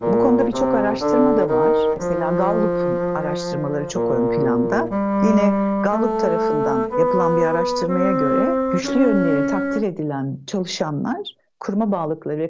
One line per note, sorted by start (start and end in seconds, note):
0.00 0.49 A#2
0.51 0.99 C3
0.99 1.46 D3
1.46 1.95 D#3
1.99 3.93 F3
3.93 4.90 A#2
4.90 5.88 G3
5.90 6.89 A3
6.89 7.87 B3
7.87 8.83 C4
8.83 9.81 C#4